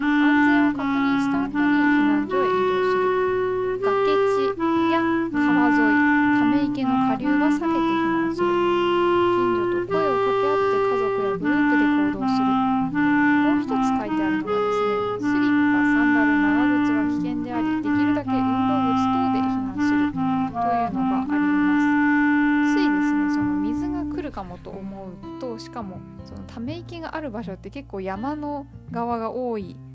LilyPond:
\new Staff \with { instrumentName = "clarinet" } { \time 4/4 \tempo 4 = 79 d'4 cis'4 d'4 fis'4~ | fis'4 g'4 e'4 d'4~ | d'4 c'8 d'8 e'4 f'4~ | f'4 g'2 d'4 |
c'4 d'4 c'8 dis'8 gis'4 | d'2. dis'8 d'8 | c'2 d'8 c'8 ais8 c'8 | d'1 | }